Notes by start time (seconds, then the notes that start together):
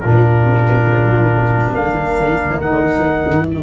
0.00 A#2 D4 F4 A#4
1.72 A#3 A#4 F5
2.60 D#3 D#4 F#5